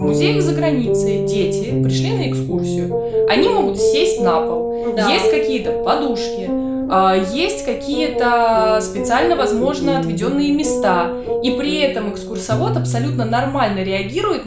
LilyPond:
\new Staff \with { instrumentName = "tuba" } { \time 4/4 \tempo 4 = 144 d2 g2 | c2 f4 ais8 a8 | g4 a4 ais2~ | ais8 a4 ais2 c'8~ |
c'8 cis'2~ cis'8 b8 ais8~ | ais8 fis4 b8 ais8 gis8 fis8 e8~ | e8 fis4 b4. ais8 b8 | fis2 b,2 | }